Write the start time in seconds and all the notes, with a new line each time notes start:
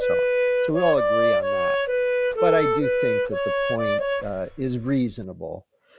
0.00 B4
0.73 C#5
0.95 D5
1.41 C#5
1.87 B4
2.34 A4
2.81 B4
3.31 C#5
3.77 D5
3.99 C#5